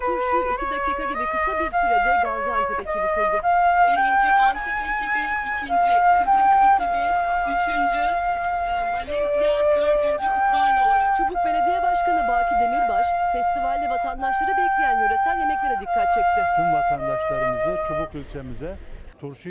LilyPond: \new Staff \with { instrumentName = "flute" } { \time 4/4 \tempo 4 = 106 b'4 cis''4 dis''4 f''4 | cis''4 dis''4 f''4 g''4 | gis''2 f''4 g''4 | f''1 |
d''2 g''2 | f''1~ | f''4 g''2. | f''2 dis''2 | }